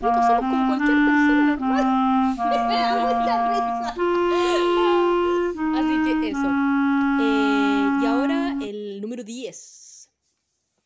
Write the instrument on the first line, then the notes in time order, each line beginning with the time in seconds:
clarinet
0.02 A#3
0.39 C4
0.78 D4
1.58 C4
2.36 A#3
3.95 F4
5.54 D#4
6.29 C#4